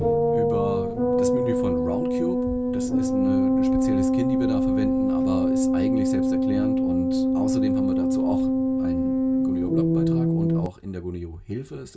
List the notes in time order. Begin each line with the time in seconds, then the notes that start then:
0.00 A#3
0.96 B3
2.92 C4
9.67 E3